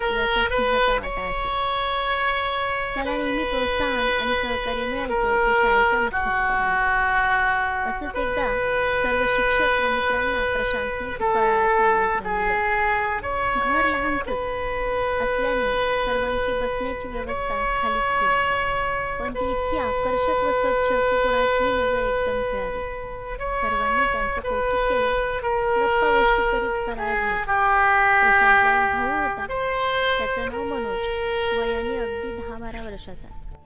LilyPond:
\new Staff \with { instrumentName = "oboe" } { \time 4/4 \tempo 4 = 59 ais'8 b'8 cis''2 b'4~ | b'4 ais'4 fis'2 | b'2. a'4 | gis'4 cis''4 b'2~ |
b'4 cis''2 b'4~ | b'2. cis''4 | b'4 ais'4. gis'8 g'4~ | g'4 c''4 ais'2 | }